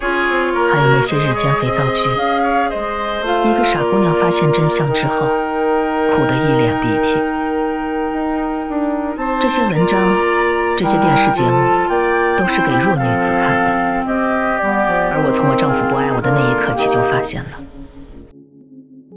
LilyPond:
<<
  \new Staff \with { instrumentName = "flute" } { \time 4/4 \tempo 4 = 111 cis''2 dis''2 | f''4 dis''4 f''4 d''4~ | d''4 g''2.~ | g''1~ |
g''4 a''4 ais''2 | g''4 a''4 g''2 | f''2 dis''4 d''4 | c''4 gis'4 ais'4 g'4 | }
  \new Staff \with { instrumentName = "oboe" } { \time 4/4 gis'4 ais'4 c''8 cis''8 dis''4~ | dis''8 cis''8 c''2 ais'4~ | ais'1~ | ais'1~ |
ais'4 c''4 d''2 | ais'4 a'4 d''4 c''8 g'8 | a'2 g'2~ | g'4 f'8 dis'8 f'4 dis'4 | }
  \new Staff \with { instrumentName = "clarinet" } { \time 4/4 f'4. fis'8 gis'2~ | gis'2 f'2~ | f'4 dis'2.~ | dis'1~ |
dis'2 f'2 | e'4 f'2 e'4 | c'2. b4 | c'2 ais2 | }
  \new Staff \with { instrumentName = "bassoon" } { \time 4/4 cis'8 c'8 ais4 gis4 c'4 | cis'4 gis4 a4 ais4~ | ais4 dis2.~ | dis2. dis'4 |
d'4 c'4 ais2 | g4 f4 ais4 c'4 | f2 c'4 g8 f8 | dis2 d4 dis4 | }
>>